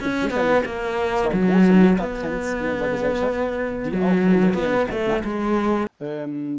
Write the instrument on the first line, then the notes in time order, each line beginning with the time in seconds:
cello
0.00 C#4
0.30 B3
0.65 A#3
1.33 F#3
1.98 B3
3.91 F#3
4.54 B3
4.90 A3
5.24 G#3